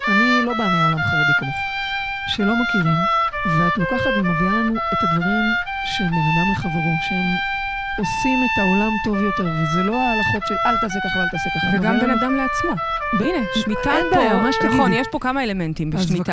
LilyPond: \new Staff \with { instrumentName = "oboe" } { \time 4/4 \tempo 4 = 127 d''4 e''4 f''4 g''4~ | g''4 f''4 e''4 d''4 | c''4 d''4 e''4 f''4 | g''4 a''4 g''2~ |
g''4 a''2~ a''16 d''8. | e''4 a''4 e''4 fis''4 | g''4 fis''8 e''8 d''4 e''8 d''8 | c''4 b'4 a'2 | }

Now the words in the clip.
אני לא באה מהעולם חרדי כמוך. שלא מכירים, ואת לוקחת ומביאה לנו את הדברים שהם בין אדם לחברו, שהם עושים את העולם טוב יותר, וזה לא ההלכות של אל תעשה ככה ואל תעשה ככה. וגם בן לנו- אדם לעצמו. ב- הנה, שמיטה אין פה, בעיה, מה שתגידי. נכון, יש פה כמה אלמנטים אז בשמיטה.